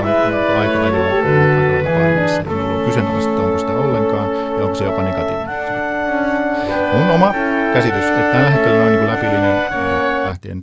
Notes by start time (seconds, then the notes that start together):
0.00 G#3 E4 B4 E5
0.31 D5
0.62 A3 C#5
0.91 F#4 A4
1.09 G4
1.22 D3 F#4 B4
1.84 E3 E4 G#4
2.15 D4
2.44 A3 C#4 A4
4.85 E5
5.46 D4 F#5
6.05 C#4
6.67 B3 B4 G5
7.30 C#4 E4 A4
7.88 D4 F#5
8.50 A3 C#4 E5
9.09 D4 F#5
9.41 B4
9.70 A#3 C#4 C#5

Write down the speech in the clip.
on, on niin aika ajoin ollut aika lailla paineessa ja on ollut kyseenalaista, että onko sitä ollenkaan ja onko se jopa negatiivinen jossakin tilanteessa. Mm. Mun oma käsitys, että tällä hetkellä noin niin läpilinjan niin lähtien